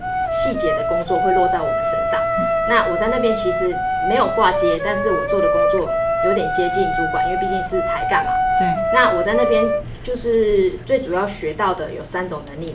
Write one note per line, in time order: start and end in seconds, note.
0.00 0.26 F#5
0.26 0.52 E5
0.53 0.77 D#5
0.77 1.03 E5
1.05 1.58 F#5
1.58 3.69 E5
3.69 4.21 F#5
4.21 4.47 E5
4.50 4.76 D5
4.78 5.27 C#5
5.27 5.80 D5
5.85 6.37 E5
6.37 7.69 F#5
7.70 7.97 E5
7.97 8.09 F#5
8.09 8.23 G5
8.23 8.74 F#5
8.74 9.28 E5
9.31 9.84 D5